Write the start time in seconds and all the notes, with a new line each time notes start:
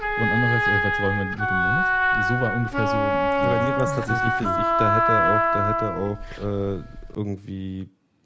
0.00 G#4
1.38 F#4
2.71 C#4
4.07 F#4
4.43 E4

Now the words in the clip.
Und andererseits, äh, was wollen wir mit dem Nemetz? So war ungefähr so die, Ja, bei mir war es tatsächlich, ich, da hätte auch, da hätte auch äh, irgendwie,